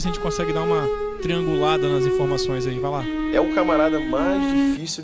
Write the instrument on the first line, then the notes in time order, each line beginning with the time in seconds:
viola
0.04 G#4
1.19 F#4
2.98 D#4
4.16 C#4